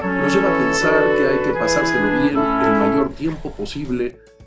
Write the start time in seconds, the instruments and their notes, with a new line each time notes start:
0.00 bassoon F#3, clarinet C#4, oboe A4, flute C#5
0.40 bassoon E3
0.78 bassoon D3, clarinet F#4, flute B4
1.53 bassoon E3, clarinet E4, oboe G#4
1.96 clarinet D4
2.29 bassoon A2, clarinet C#4, oboe E4, flute A4